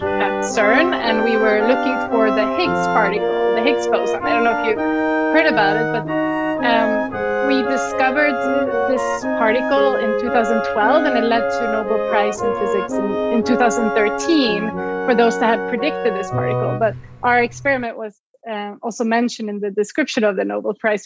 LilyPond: <<
  \new Staff \with { instrumentName = "clarinet" } { \time 4/4 \tempo 4 = 114 b'4 e''4 g''4 f''4 | e''4 f''4 d''4. dis''8 | f''4 g''4. fis''4 ais''8~ | ais''8 gis''4 fis''4 f''8 dis''8 f''8~ |
f''8 fis''8 ais''8 gis''2 f''8~ | f''8 fis''4 f''4 dis''4 cis''8~ | cis''8 dis''4 f''4. gis''4 | fis''2 cis''4 dis''4 | }
  \new Staff \with { instrumentName = "horn" } { \time 4/4 g'1~ | g'4 a'4 f'2 | ais'2.~ ais'8 dis''8~ | dis''4. c''4 cis''8 c''8 cis''8~ |
cis''4. dis''4 c''4 cis''8~ | cis''8 dis''4 cis''4 c''4 ais'8~ | ais'8 gis'2.~ gis'8 | ais'2. b'4 | }
  \new Staff \with { instrumentName = "trombone" } { \time 4/4 d'4 c'4 d'8 c'8 d'4 | c'2 ais2 | f'8 d'8 dis'2~ dis'8 fis'8~ | fis'8 dis'4 gis'2~ gis'8~ |
gis'8 fis'8 f'8 dis'4 gis'4.~ | gis'2. fis'8 f'8~ | f'8 dis'4 cis'2~ cis'8~ | cis'2 fis'2 | }
  \new Staff \with { instrumentName = "tuba" } { \time 4/4 g4 c'4 b2 | c'4 f4 ais2 | d'8 ais8 dis'4. dis4 dis'8~ | dis'8 c'4 gis4 cis'4. |
c'8 ais4 c'4 gis4 cis'8~ | cis'8 c'4 cis'4 gis4 ais8~ | ais8 c'4 cis'2 f8 | fis2. b,4 | }
>>